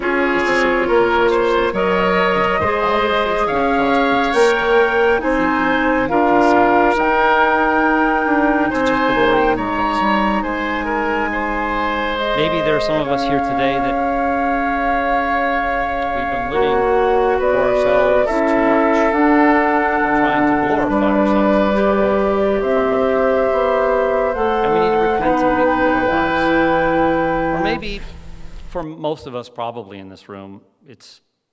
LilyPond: <<
  \new Staff \with { instrumentName = "flute" } { \time 4/4 \tempo 4 = 69 cis''2 dis''2 | f''4 g''4 gis''4 f''4 | g''2 gis''8. g''16 ais''4 | gis''2 dis''4 f''4~ |
f''2. fis''4 | d''4 e''4 fis''2 | d''2 e''2 | fis''4. g''2~ g''8 | }
  \new Staff \with { instrumentName = "oboe" } { \time 4/4 gis'4 ais'8 c''8 cis''4 c''4 | cis''2 c''4 ais'4~ | ais'2 c''4 cis''4 | c''8 ais'8 c''2 cis''4~ |
cis''1 | b'4 a'2. | b'2 c''2~ | c''4 b'2. | }
  \new Staff \with { instrumentName = "clarinet" } { \time 4/4 f'2 ais'4 gis'4~ | gis'4 ais'4 dis'4 f'4 | dis'1~ | dis'2 gis'2~ |
gis'2. fis'4~ | fis'4 e'4 d'2~ | d'4 g'2. | a'4 dis'4 e'2 | }
  \new Staff \with { instrumentName = "bassoon" } { \time 4/4 cis'8 c'8 ais4 fis4 gis4 | cis'4 ais4 c'4 d'4 | dis'4. d'8 c'8 ais8 gis8 g8 | gis2. cis'4~ |
cis'2. ais4 | b4 cis'4 d'4 d4 | g2 c'4 b4 | a4 b4 e2 | }
>>